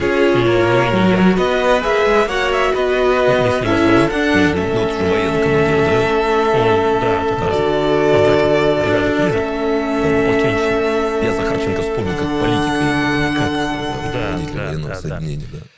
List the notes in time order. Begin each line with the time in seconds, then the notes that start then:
0.00 C#4 F4 G#4 C#5
0.45 A#3 A#4
0.88 F#3 F#4
1.35 B3 B4 D#5
1.81 A#3 G#4 E5
2.05 G#3
2.25 A#3 F#4 C#5 F#5
2.52 E5
2.73 B3 B4 D#5
3.62 C#4 E4 A4 E5
4.09 D4 F#5
4.53 A3 C#4 E5
7.49 D3 F#4 D5
8.86 D4
9.30 A3 C#4 E5
12.03 D3 D4 F#5